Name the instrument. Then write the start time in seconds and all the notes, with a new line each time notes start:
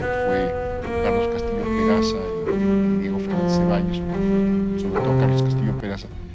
double bass
0.00 B3
0.84 A#3
1.64 A3
2.50 G3
3.31 F3
4.12 G3
4.98 C3